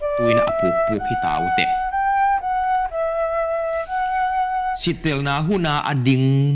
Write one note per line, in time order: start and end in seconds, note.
0.00 0.46 D5
0.46 0.95 E5
0.97 1.91 F#5
1.91 2.39 G5
2.40 2.88 F#5
2.90 3.85 E5
3.85 4.81 F#5